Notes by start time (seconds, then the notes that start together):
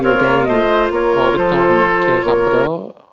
0.00 C4 F4 A#4 C#5
0.26 A#3
0.43 A3 C5 D#5
0.50 F4
0.90 A#3 A#4 C#5
1.36 F3 A4 C5
2.21 A#3 A#4 C#5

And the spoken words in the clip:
Ray, Orton και Γαμπρό